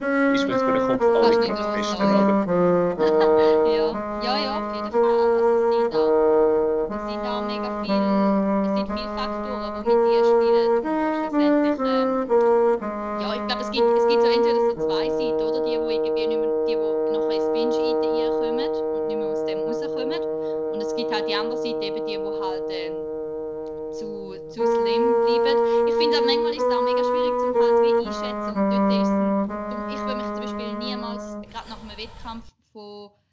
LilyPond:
\new Staff \with { instrumentName = "bassoon" } { \time 4/4 \tempo 4 = 61 cis'8 c'8 ais8 gis8 g8 f8 dis4 | gis4 ais4 dis4 gis4 | g4 gis4 ais4 dis'8 d'8 | c'8 ais8 gis4 ais4 dis4~ |
dis1~ | dis1~ | dis4 ais2 b4 | ais8 gis8 g4 gis2 | }